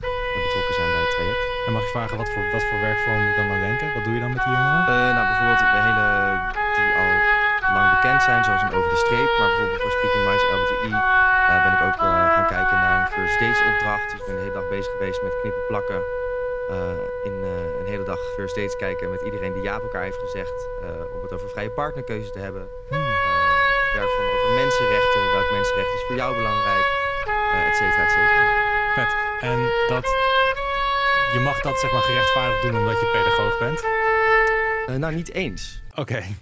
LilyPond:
\new Staff \with { instrumentName = "oboe" } { \time 4/4 \tempo 4 = 55 b'2 gis'2 | fis'2 gis'4 fis'4 | ais'4 b'4 fis'4 e'8 fis'8 | gis'4 b'2.~ |
b'1~ | b'4 cis''4 b'2 | cis''4 gis'2 ais'8 c''8 | cis''4 c''4 ais'4 a'4 | }